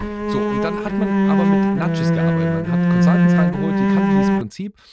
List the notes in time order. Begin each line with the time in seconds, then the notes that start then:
0.00 G#3
0.89 G3
1.76 E3
2.65 F3
3.54 G3